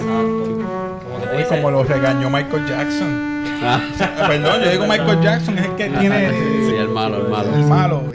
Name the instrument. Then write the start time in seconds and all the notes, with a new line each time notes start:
double bass
0.00 A3
0.61 F#3
1.21 B3
1.86 C#4
2.48 D4
4.36 B3
4.98 E3
5.61 F#3
5.93 G3
6.25 A3
7.49 D3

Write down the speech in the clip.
Exacto. Sí. Como que Uy, como lo regañó Michael Jackson. Ah, Perdón, yo digo. Michael Jackson, es el que tiene sí, el malo, el malo. el sí. malo.